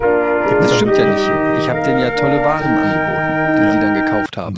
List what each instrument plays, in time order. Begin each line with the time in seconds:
0.00 tuba A#3, horn D4, trumpet F4, flute A#4
0.44 tuba G#3
0.83 tuba G3, horn D#4, trumpet G4, flute D#5
1.29 tuba D#3
1.70 tuba A#3, trumpet A#4, flute F5
2.15 horn D4
2.58 tuba D#3, horn D#4, flute G5
3.44 tuba D#4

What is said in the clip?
Gibt's Das da stimmt ja nicht. Ich habe denen ja tolle Waren angeboten, die Ja. sie dann gekauft haben.